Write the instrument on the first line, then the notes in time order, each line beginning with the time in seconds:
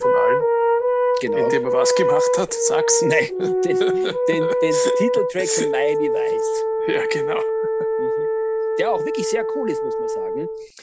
horn
0.00 B4
0.40 A#4
0.80 B4
1.25 A#4
1.62 B4
2.48 A#4
3.29 F#4
4.11 B4
5.37 A4